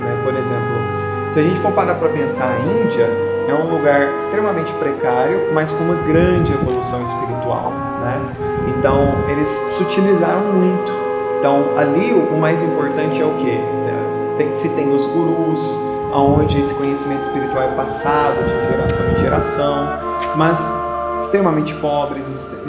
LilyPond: \new Staff \with { instrumentName = "trombone" } { \time 4/4 \tempo 4 = 90 gis'2. ais'8 c''8 | ais'4. gis'2 ais'8~ | ais'8 gis'4. fis'8 f'8 dis'8 cis'8~ | cis'8 gis'2.~ gis'8~ |
gis'1~ | gis'1~ | gis'2. ais'4~ | ais'4 gis'8 fis'8 f'2 | }